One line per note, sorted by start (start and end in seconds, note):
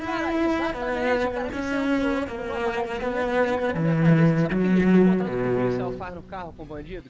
0.00 0.73 E4
0.73 1.48 B3
1.52 2.27 C#4
2.27 3.00 A#3
3.00 3.74 B3
3.74 4.49 E3
4.50 5.24 F#3
5.24 5.99 B2